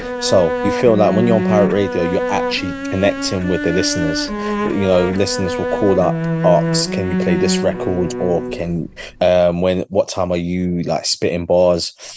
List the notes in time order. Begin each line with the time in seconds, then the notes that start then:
0.00 B3
0.85 F#3
1.71 B3
2.56 C#4
3.42 D4
4.27 G#3
4.70 A#3
5.15 B3
6.00 E3
6.85 F#3
7.73 B2